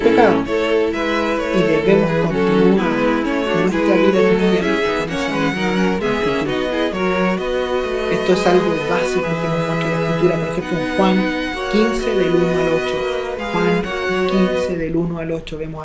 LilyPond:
<<
  \new Staff \with { instrumentName = "violin" } { \time 4/4 \tempo 4 = 130 a'4 cis''4 e''4 cis''4 | b'4 a'4 b'4 cis''4 | b'4 cis''8 dis''8 e''4 fis''4~ | fis''4 e''4 dis''4 cis''4 |
dis''1 | e''2. fis''4~ | fis''2 dis''2~ | dis''4 f''4 fis''4 dis''4 | }
  \new Staff \with { instrumentName = "violin" } { \time 4/4 e'4 a'4 b'4. a'8~ | a'8 gis'8 fis'4 e'4. fis'8 | gis'8 b'8 a'4 gis'4 cis''8 b'8 | ais'4 gis'4 fis'8 gis'8 ais'4 |
b'1~ | b'1~ | b'4 cis''4 b'2~ | b'2 cis''4. b'8 | }
  \new Staff \with { instrumentName = "viola" } { \time 4/4 cis'4 e'2.~ | e'8. d'16 cis'4 b4 cis'8 d'8 | e'4 a4 e'8 dis'8 cis'4 | dis'8 cis'8 b8 cis'8 dis'8 e'8 fis'4~ |
fis'2 gis'4 a'8 fis'8 | gis'2. dis'4~ | dis'4 fis'2.~ | fis'4 gis'4 fis'2 | }
  \new Staff \with { instrumentName = "cello" } { \time 4/4 a,4 a4 gis4 a4 | e4 fis4 gis4 a4 | gis4 fis4 cis'8 b8 ais8 gis8 | fis4 gis8 ais8 b4 fis4 |
b4 a4 gis4 b4 | e2. b4~ | b4 ais4 b2 | ais4 gis4 ais8 fis8 b4 | }
>>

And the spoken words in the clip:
pecado y debemos continuar nuestra vida cristiana con esa misma actitud. Esto es algo básico que nos muestra la escritura, por ejemplo en Juan 15 del 1 al 8. Juan 15 del 1 al 8 vemos